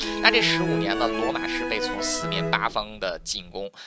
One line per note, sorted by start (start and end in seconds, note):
0.00 0.41 G#3
0.00 1.75 E4
0.00 0.24 B4
0.00 0.87 G#5
0.26 0.47 A4
0.41 0.85 E3
0.41 0.67 B4
0.67 0.88 G#4
0.88 1.32 A3
0.88 1.34 C#5
0.88 1.12 F#5
1.12 1.21 G#5
1.21 1.32 A5
1.32 2.19 B3
1.32 2.64 B4
1.32 1.77 G#5
1.75 2.19 D#4
1.75 1.98 F#5
1.98 2.63 E5
2.21 2.65 E3
2.21 2.64 G#4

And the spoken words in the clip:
那这十五年呢，罗马是被从四面八方的进攻，